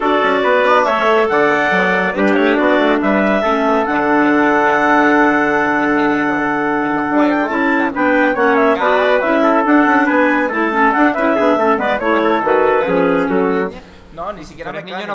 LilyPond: <<
  \new Staff \with { instrumentName = "clarinet" } { \time 4/4 \tempo 4 = 140 d''2 e''4 fis''4~ | fis''4 b'8 cis''8 d''4 e''4~ | e''4 fis''2.~ | fis''1~ |
fis''4 g''8 a''4 g''4 fis''8 | e''8 d''4 e''4 fis''4 gis''8~ | gis''8 a''4 fis''8 e''4. d''8 | cis''4 b'2 a'4 | }
  \new Staff \with { instrumentName = "trumpet" } { \time 4/4 a'4 b'4 cis''4 d''4~ | d''4 g'4 fis'4 b'4 | a'1~ | a'1~ |
a'2~ a'8 b'4 cis''8~ | cis''8 b'4. a'4. b'8~ | b'8 a'4. b'8 gis'8 a'8 b'8 | cis''8 a'4. gis'4 fis'4 | }
  \new Staff \with { instrumentName = "clarinet" } { \time 4/4 fis'2 a'2~ | a'4 d'2. | cis'4 d'2.~ | d'1~ |
d'4. e'4 d'4 cis'8~ | cis'8 fis'4 e'4 d'4.~ | d'8 e'8 cis'8 d'8 e'8 d'8 cis'8 b8 | e'4 fis'4 cis'2 | }
  \new Staff \with { instrumentName = "bassoon" } { \time 4/4 d'8 cis'8 b4 a4 d4 | fis4 g8 a8 b8 a8 g4 | a4 d2.~ | d1~ |
d8 d'4 cis'4 b4 ais8~ | ais8 b4 cis'4 d'8 cis'8 b8~ | b8 a4 d'8 cis'8 b8 a8 gis8 | a4 dis4 f4 fis4 | }
>>